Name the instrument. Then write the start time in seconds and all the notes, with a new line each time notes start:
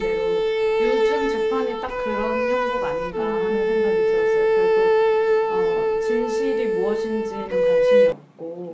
violin
0.00 A4
1.89 B4
3.11 A4
7.50 B4